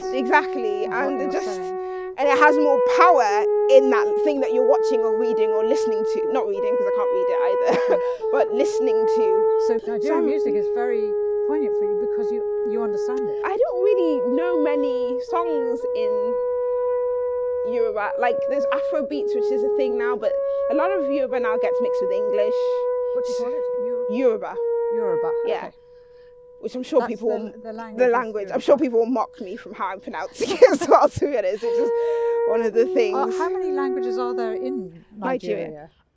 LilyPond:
\new Staff \with { instrumentName = "horn" } { \time 4/4 \tempo 4 = 55 fis'2 b'4 gis'4 | a'2 b'4. a'16 gis'16 | a'4 gis'2.~ | gis'8 b'4. ais'8 b'4.~ |
b'8 cis''4 gis'4 cis''4 b'8~ | b'2~ b'8 ais'4 b'8~ | b'1~ | b'4 ais'4 fis'2 | }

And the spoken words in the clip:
exactly, of and just saying. and it has more power in that thing that you're watching or reading or listening to. Not reading because I can't read it either, but listening to. So Nigerian some- music is very poignant for you because you you understand it. I don't really know many songs in Yoruba. Like there's Afro beats, which is a thing now, but a lot of Yoruba now gets mixed with English. What do you call it? You Yoruba, Yoruba. Yeah. Okay. which I'm sure That's people the, will, the language. the language. I'm sure people will mock me from how I'm pronouncing it as well. To be honest, it's just one of the things. Uh, how many languages are there in Nigeria. Nigeria?